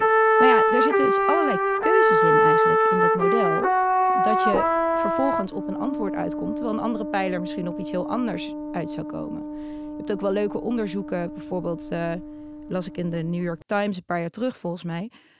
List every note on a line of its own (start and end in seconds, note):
0.00 0.90 A4
0.90 1.81 G4
1.82 3.18 A4
3.19 3.63 G4
3.63 4.54 F#4
4.55 5.45 E4
5.45 13.62 D4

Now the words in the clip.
Maar ja, er zitten dus allerlei keuzes in eigenlijk in dat model. Dat je vervolgens op een antwoord uitkomt, terwijl een andere pijler misschien op iets heel anders uit zou komen. Je hebt ook wel leuke onderzoeken, bijvoorbeeld uh, las ik in de New York Times een paar jaar terug volgens mij,